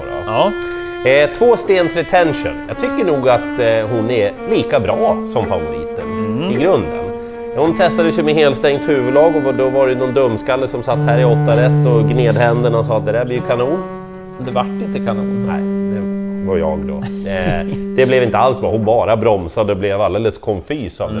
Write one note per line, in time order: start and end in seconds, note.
0.00 1.64 F4
1.67 2.16 E4
2.16 2.70 D4
2.72 3.27 C#4
3.28 3.82 D4
3.82 4.36 C4
4.36 4.88 A#3
4.88 5.43 A3
5.45 6.00 A#3
6.00 6.55 A3
6.57 7.66 A#3
7.67 8.73 A3
8.73 10.91 D4
10.91 13.37 D3
13.37 14.46 F#3
14.47 18.83 G3